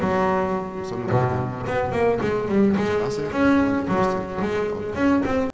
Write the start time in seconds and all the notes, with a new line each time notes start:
0.00 F#3
1.10 B2
1.66 B3
1.92 A#3
2.21 G#3
2.48 G3
2.76 G#3
3.32 C#4
3.87 F#3
4.42 G#3
4.95 C#4
5.24 C4